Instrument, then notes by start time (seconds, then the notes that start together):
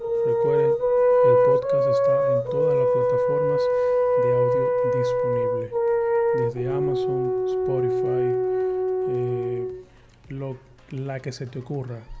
horn
0.00 A#4
0.79 B4
1.61 C#5
2.45 B4
5.71 A#4
6.56 F#4